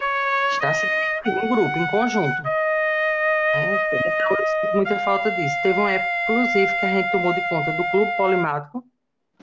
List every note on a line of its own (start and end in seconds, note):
0.00 0.60 C#5
0.60 1.20 D#5
1.24 2.44 F#5
2.44 4.84 D#5
4.84 8.48 F5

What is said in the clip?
está se divertindo, em grupo, em conjunto. Né? Então, eu sinto muita falta disso. Teve uma época, inclusive, que a gente tomou de conta do Clube Polimático.